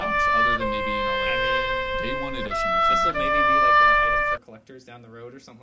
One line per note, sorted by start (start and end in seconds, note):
0.00 0.59 D5
0.59 2.49 C5
2.49 3.13 E5
3.13 4.38 D5